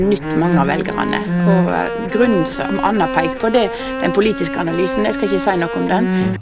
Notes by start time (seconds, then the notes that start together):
0.02 C#3
0.22 D#3
0.42 F3
0.65 F#3
0.85 G#3
1.26 F3
1.69 A#3
2.09 C4
2.52 C#4
2.94 C4
3.36 A#3
3.78 C4
4.24 C#4
4.68 C4
5.07 C#4
5.49 A#3
5.91 F#3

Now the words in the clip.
nytt, mange av velgerne. Og eh, grunnen som Anna peker på, det den politiske analysen. Jeg skal ikke si noe om den. Mm.